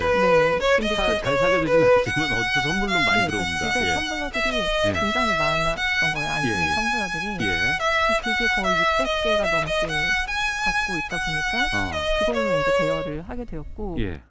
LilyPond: \new Staff \with { instrumentName = "violin" } { \time 4/4 \tempo 4 = 146 b'4. cis''8 dis''4 cis''4 | b'4 fis''2 f''4 | fis''2~ fis''8 e''8 dis''4 | e''2 fis''4 gis''4~ |
gis''2 fis''4 e''4 | fis''4 e''4 dis''4 e''8 dis''8 | fis''4 gis''2 fis''4~ | fis''4 dis''4 cis''2 | }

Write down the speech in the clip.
예. 네. 근데 사- 그- 잘 사게 되진 않지만 어디서 선물로 많이 네, 그러니까 들어옵니다. 집에 예. 텀블러들이 예. 굉장히 많았던 거예요. 안 예, 쓰는 예. 텀블러들이. 예. 그게 거의 600개가 넘게 갖고 있다 보니까 어. 그걸로 이제 대여를 하게 되었고 예.